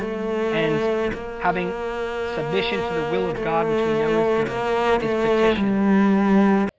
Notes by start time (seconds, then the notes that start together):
0.00 A3
1.13 A#3
3.35 A3
4.47 A#3
5.00 A3
5.57 G3